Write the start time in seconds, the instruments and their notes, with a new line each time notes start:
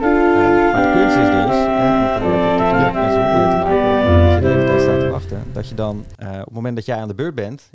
0.00 tuba D4, viola F4, flute A4, clarinet F5
0.74 tuba B3, viola D4, flute G4
1.46 tuba C4, viola C4, clarinet E5
2.20 tuba F3, flute A4, clarinet D5
2.58 clarinet E5
2.72 clarinet F5
2.93 tuba G3, flute G4, clarinet E5
3.33 tuba F3
3.66 tuba G3, viola B3, clarinet D5
4.04 tuba F2, flute F4
4.39 tuba C3, viola G3, flute E4, clarinet C5